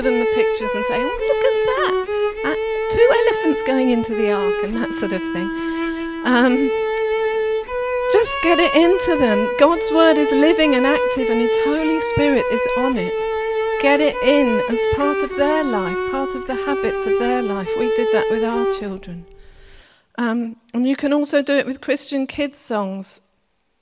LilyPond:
\new Staff \with { instrumentName = "violin" } { \time 4/4 \tempo 4 = 102 a'4 b'4 a'4 fis'8 gis'8 | a'2. gis'4 | e'2. a'4~ | a'4 b'4 cis''4 b'4~ |
b'8 a'4. b'4 a'4 | ais'4 b'4 a'2 | b'4 a'8 g'8 fis'2 | g'2 a'4. g'8 | }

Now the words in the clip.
them the pictures and say, oh, look at that two elephants going into the ark and that sort of thing. Um, just get it into them. God's word is living and active, and His Holy Spirit is on it. Get it in as part of their life, part of the habits of their life. We did that with our children. Um, and you can also do it with Christian kids' songs.